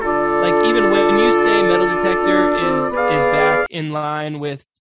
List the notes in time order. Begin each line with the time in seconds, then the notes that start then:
0.00 D3 F4 A4 D5
2.21 D4
2.60 C4
2.89 B3 G#4 D5
2.96 F5